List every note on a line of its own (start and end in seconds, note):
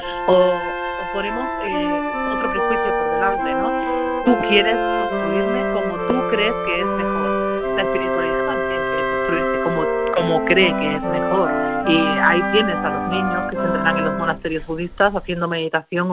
0.00 1.26 F4
0.00 3.37 F4
0.00 1.69 C5
0.00 2.54 A5
1.26 1.68 E4
1.70 2.12 D4
1.70 3.37 D5
2.12 2.54 C4
2.54 3.38 A#3
2.54 4.25 G5
3.37 3.82 C4
3.37 4.21 E4
3.37 6.75 C5
3.83 4.22 B3
4.22 5.07 A3
4.22 5.09 F4
4.22 5.10 F5
5.09 5.94 G3
5.09 5.93 G4
5.09 5.91 E5
5.91 6.79 F3
5.91 6.78 A4
5.91 7.60 D5
6.77 7.61 G3
6.77 10.16 G4
6.77 7.62 B4
7.60 9.29 C3
7.60 10.56 C5
7.60 10.98 E5
9.29 9.71 C4
9.74 10.15 A#3
10.15 10.57 A3
10.15 12.70 C4
10.56 10.99 G3
10.56 10.99 B4
11.01 11.43 F3
11.01 11.41 A4
11.01 11.43 D5
11.41 11.83 D3
11.41 11.83 F4
11.41 11.63 E5
11.63 11.82 F5
11.82 12.67 G3
11.82 13.09 G4
11.82 13.51 D5
12.67 13.52 G2
12.67 13.53 B3
13.09 13.52 F4
13.52 14.37 C3
13.52 14.37 G3
13.52 14.40 E4
13.52 14.37 C5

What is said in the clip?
O, o ponemos eh, otro prejuicio por delante, ¿no? Tú quieres construirme como tú crees que es mejor. La espiritualidad también quiere construirse como, como cree que es mejor. Y ahí tienes a los niños que se entrenan en los monasterios budistas haciendo meditación